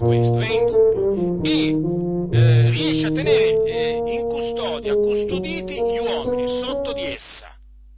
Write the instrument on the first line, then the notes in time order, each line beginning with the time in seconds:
tuba
0.00 A#2
0.49 A#3
0.71 A3
0.95 G3
1.16 F3
1.39 D#3
1.83 F3
2.31 A#2
2.75 D#3
3.24 A3
3.69 A#3
4.83 G#3
5.30 F#3
5.77 A#3
6.24 B3
6.68 C#4